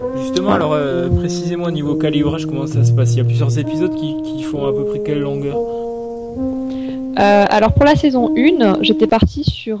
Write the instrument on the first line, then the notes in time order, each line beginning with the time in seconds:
tuba
0.00 C4
0.89 F3
1.84 D#3
2.72 A#2
3.62 D#4
4.55 G#3
5.50 A#3
6.36 C4
7.25 C#4
8.19 D#4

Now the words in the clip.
Justement, alors précisez-moi au niveau calibrage, comment ça se passe? Il y a plusieurs épisodes qui, qui font à peu près quelle longueur? Euh, alors pour la saison 1, j'étais partie sur...